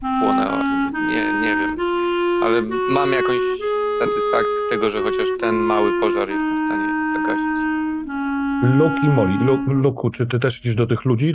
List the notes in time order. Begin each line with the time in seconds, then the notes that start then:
0.02 C4
0.46 C#4
0.91 D#4
1.76 F4
2.67 F#4
3.57 G#4
4.93 F#4
5.38 F4
6.26 D#4
8.04 C#4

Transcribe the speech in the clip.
płonęła. Nie, nie wiem. Ale mam jakąś satysfakcję z tego, że chociaż ten mały pożar jestem w stanie zagasić. Luke i Molly. Lu- Luku, czy ty też idziesz do tych ludzi?